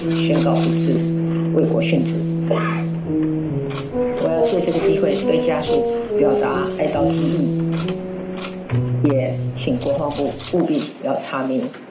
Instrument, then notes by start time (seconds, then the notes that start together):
tuba
0.00 E3
3.05 D#3
3.48 C#3
3.92 B3
4.35 A#3
4.80 G3
5.22 B3
5.66 A#3
6.08 G#3
6.52 F#3
6.96 E3
7.83 F#3
8.70 B2